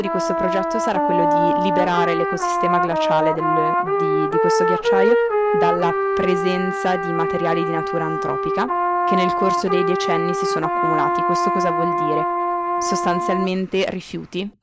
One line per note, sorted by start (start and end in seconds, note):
0.00 0.92 E4
0.92 1.89 D4
1.93 2.40 G4
2.40 2.88 F4
2.89 3.37 D#4
3.37 3.85 F4
3.85 4.31 G4
4.31 4.79 A4
4.83 5.30 A#4
5.30 5.78 G#4
5.79 8.67 G4
8.67 9.64 F4
9.67 10.61 G4
10.61 13.52 F4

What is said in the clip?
di questo progetto sarà quello di liberare l'ecosistema glaciale del, di, di questo ghiacciaio dalla presenza di materiali di natura antropica che nel corso dei decenni si sono accumulati. Questo cosa vuol dire? Sostanzialmente rifiuti